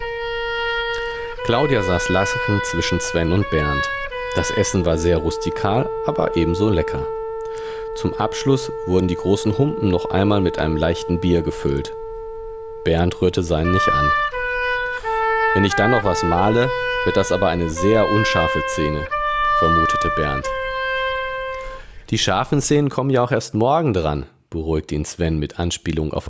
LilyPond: \new Staff \with { instrumentName = "oboe" } { \time 4/4 \tempo 4 = 88 ais'2 b'2~ | b'4 cis''4 b'4 a'4~ | a'1~ | a'1~ |
a'1 | d''4 b'4 a'4 g'8 a'8 | b'2 c''2 | d''2 c''2 | }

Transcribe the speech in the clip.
Claudia saß lachend zwischen Sven und Bernd. Das Essen war sehr rustikal, aber ebenso lecker. Zum Abschluss wurden die großen Humpen noch einmal mit einem leichten Bier gefüllt. Bernd rührte seinen nicht an. Wenn ich dann noch was male, wird das aber eine sehr unscharfe Szene, vermutete Bernd. Die scharfen Szenen kommen ja auch erst morgen dran, beruhigt ihn Sven mit Anspielung auf